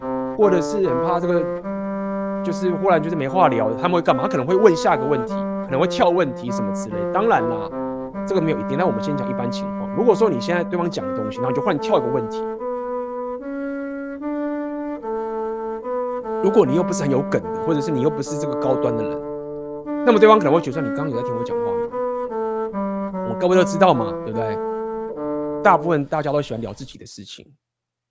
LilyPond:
\new Staff \with { instrumentName = "bassoon" } { \time 4/4 \tempo 4 = 74 c8 d8 e8 f8 g2 | c4 c'8 b8 a8 g8 f4 | g8 f8 e8 c8 g2~ | g4. c'8 b8 a4 b8~ |
b8 cis'4 d'4 a4 b8 | a8 g4 a4 d4.~ | d8 d'4 cis'8 b8 ais8 b8 a8 | g8 fis8 g8 e8 a4 d4 | }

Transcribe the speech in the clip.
或者是很怕这个，就是忽然就是没话聊，他们会干嘛？可能会问下一个问题，可能会跳问题什么之类。当然啦，这个没有一定。那我们先讲一般情况。如果说你现在对方讲的东西，然后你就换跳一个问题，如果你又不是很有梗的，或者是你又不是这个高端的人，那么对方可能会觉得你刚刚有在听我讲话吗？我们各位都知道嘛，对不对？大部分大家都喜欢聊自己的事情，